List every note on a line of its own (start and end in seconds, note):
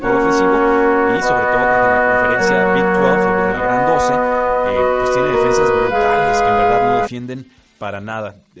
0.00 1.20 A#3
0.00 1.19 C#4
0.00 4.71 F#4
0.00 1.18 C#5
1.20 2.37 B3
1.20 2.36 D#5
2.36 3.54 F#3
2.36 3.55 A#3
2.36 3.54 C#5
3.54 4.72 B3
3.54 5.32 B3
3.54 5.89 D#5
4.73 5.91 F#4
4.73 7.07 B4
5.32 5.91 A#3
5.89 7.07 G#3
5.89 7.07 G#4
5.89 7.07 F5